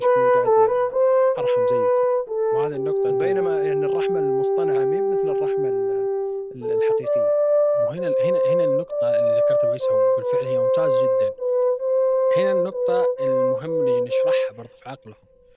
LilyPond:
\new Staff \with { instrumentName = "horn" } { \time 4/4 \tempo 4 = 132 b'4 a'8 b'8 c''4 b'4~ | b'4 a'4 g'2~ | g'1~ | g'2~ g'8 a'4 d''8~ |
d''4. c''2 d''8~ | d''4. c''4 b'8 c''4~ | c''4 b'4 c''2 | b'4 c''4 b'4 c''4 | }